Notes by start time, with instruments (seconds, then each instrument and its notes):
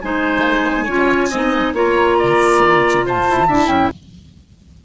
0.00 bassoon G#3, clarinet D#4, oboe C5, flute G#5
0.85 bassoon C#4, clarinet F4, oboe C#5
1.29 bassoon C4, clarinet D#4, oboe D#5
1.73 bassoon A#3, clarinet F4, oboe C#5, flute A#5
2.18 oboe D5
3.05 bassoon F4, oboe C5, flute A5
3.30 bassoon E4
3.47 bassoon D4, clarinet E4, oboe E5
3.67 bassoon C#4, flute G5